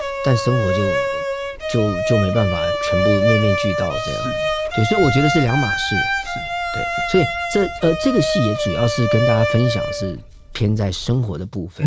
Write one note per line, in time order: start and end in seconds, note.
0.00 1.56 C#5
1.60 2.35 D#5
2.35 3.90 D5
3.90 4.68 D#5
4.70 5.47 F5
5.47 6.24 G5
6.25 7.81 F5
7.81 8.57 D#5
8.57 10.13 D5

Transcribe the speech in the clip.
但生活就就就没办法全部面面俱到这样，对，所以我觉得是两码事，是对。所以这呃这个戏也主要是跟大家分享是偏在生活的部分。